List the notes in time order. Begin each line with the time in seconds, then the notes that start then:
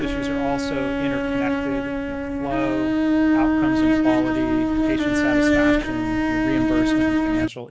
0.00 C#4
2.50 D#4
4.98 D4
5.83 D#4